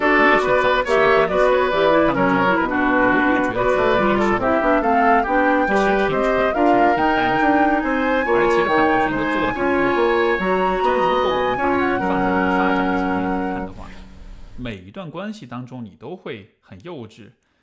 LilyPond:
<<
  \new Staff \with { instrumentName = "flute" } { \time 4/4 \tempo 4 = 140 d''2 e''4 d''8 cis''8 | d''4 cis''4 b'2~ | b'16 d''2 e''4 f''8.~ | f''16 g''2 dis''4 f''8.~ |
f''16 g''2 gis''4.~ gis''16~ | gis''16 g''4 gis''2~ gis''8.~ | gis''16 ais''2 gis''4~ gis''16 fis''8~ | fis''1 | }
  \new Staff \with { instrumentName = "oboe" } { \time 4/4 a'4 b'4 cis''4 b'4~ | b'4 ais'4~ ais'16 fis'4.~ fis'16~ | fis'16 b'4. a'8 g'4 a'8.~ | a'16 g'4 b'4 c''4 ais'8.~ |
ais'2~ ais'16 c''4 cis''8.~ | cis''4~ cis''16 c''4 cis''4.~ cis''16~ | cis''4~ cis''16 dis''4.~ dis''16 cis''4 | ais'1 | }
  \new Staff \with { instrumentName = "clarinet" } { \time 4/4 fis'2 g'4 fis'4 | g'8 e'8 cis'8. e'8 d'4.~ d'16~ | d'16 fis'4 f'4 e'8 d'8 c'8.~ | c'16 d'4 g'2 f'8.~ |
f'16 dis'2. f'8.~ | f'16 dis'2 f'4.~ f'16~ | f'16 fis'2~ fis'8. f'4 | cis'1 | }
  \new Staff \with { instrumentName = "bassoon" } { \time 4/4 d'4 b4 ais4 b4 | e4 fis4 b,2~ | b,16 b8 a8 g4 c'8 b8 a8.~ | a16 b4 g4 c'4 d'8.~ |
d'16 dis'4 d'4 c'4 ais8.~ | ais16 dis4 gis4 cis'4 ais8.~ | ais16 fis4 b4.~ b16 cis'4 | fis1 | }
>>